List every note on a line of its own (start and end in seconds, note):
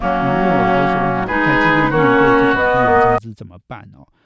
0.00 1.30 F#3
0.00 1.28 A#3
0.00 1.26 C#4
0.00 1.27 F#4
1.26 1.91 G#3
1.26 1.93 D#4
1.26 1.89 G#4
1.26 1.90 B4
1.89 2.54 A#3
1.89 2.57 C#4
1.89 3.17 F#4
1.89 2.54 C#5
2.54 2.86 B3
2.54 3.18 B3
2.54 3.18 D#5
2.86 3.17 A#3